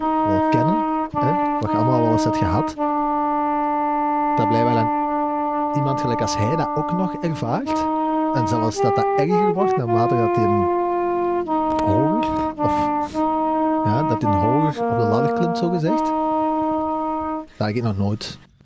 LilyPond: \new Staff \with { instrumentName = "saxophone" } { \time 4/4 \tempo 4 = 110 dis'2 d'4 dis'4~ | dis'4 d'2.~ | d'1~ | d'2 dis'2 |
g'4 gis'8 fis'8 f'2~ | f'4 dis'2 d'4 | dis'2 d'4 ais4~ | ais4 dis'2. | }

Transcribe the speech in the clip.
wel kennen, hè, wat je allemaal wel eens hebt gehad, dat blijkbaar dan iemand gelijk als hij dat ook nog ervaart, en zelfs dat dat erger wordt naarmate dat hij hoger, of ja, dat hij een hoger op de ladder klimt, zo gezegd. Dat heb ik nog nooit